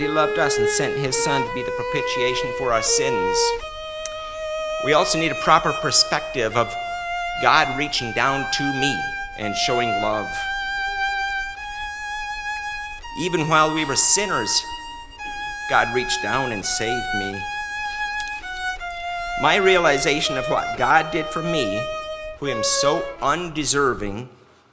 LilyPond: \new Staff \with { instrumentName = "violin" } { \time 4/4 \tempo 4 = 83 gis'4. ais'8 b'4.~ b'16 cis''16 | ais'4 dis''2.~ | dis''4 f''2 g''4~ | g''4 f''4 g''2 |
gis''2 ais''2~ | ais''4 gis''2 fis''4 | gis''4. fis''8 f''2 | dis''8 f''16 fis''16 dis''2 cis''4 | }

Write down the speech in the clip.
he loved us and sent his Son to be the propitiation for our sins. We also need a proper perspective of God reaching down to me and showing love. Even while we were sinners, God reached down and saved me. My realization of what God did for me who am so undeserving,